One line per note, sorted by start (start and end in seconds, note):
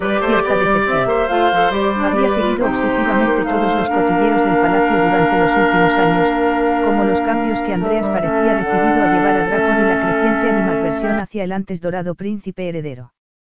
0.00 0.20 G3
0.00 1.29 G4
0.00 0.21 B4
0.00 0.85 D5
0.20 0.42 A3
0.20 0.42 C5
0.43 0.64 B3
0.43 1.08 D5
0.64 0.86 G3
0.86 1.05 C4
0.86 1.28 E5
1.05 1.27 A#3
1.05 2.16 C5
1.28 1.51 A3
1.28 1.51 F4
1.28 1.70 F5
1.52 1.70 F3
1.52 1.71 A4
1.70 2.56 G3
1.70 1.93 G4
1.70 2.57 D5
1.95 2.14 D4
2.14 2.35 G4
2.14 2.59 B4
2.38 2.59 F4
2.57 3.00 C3
2.57 3.85 D#4
2.57 3.46 G4
2.57 3.43 C5
3.03 3.25 C4
3.25 3.45 A#3
3.43 3.88 A3
3.43 3.89 C5
3.43 7.74 F5
3.85 7.78 A#3
3.85 8.17 D4
3.85 8.20 A#4
7.78 7.99 A3
7.78 8.60 E5
8.00 8.21 G3
8.21 8.62 A3
8.21 8.64 C#4
8.21 11.02 A4
8.60 9.47 D3
8.60 9.49 D4
8.60 9.46 F#5
9.47 11.19 A3
9.47 11.20 C#4
9.47 11.20 E5
11.02 11.20 G4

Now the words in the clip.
cierta decepción. Había seguido obsesivamente todos los cotilleos del palacio durante los últimos años, como los cambios que Andreas parecía decidido a llevar a Dracon y la creciente animadversión hacia el antes dorado príncipe heredero.